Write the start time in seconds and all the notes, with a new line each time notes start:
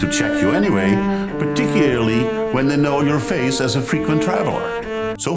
0.00 D4
0.63 G3
1.31 D3
1.93 A3
2.60 A#3
3.88 A3
4.50 A#3
4.84 A3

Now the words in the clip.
to check you anyway, particularly when they know your face as a frequent traveler. So